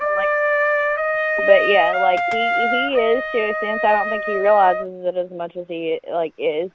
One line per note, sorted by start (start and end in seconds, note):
0.00 0.96 D5
0.96 1.93 D#5
1.93 2.89 F5
2.94 4.86 D#5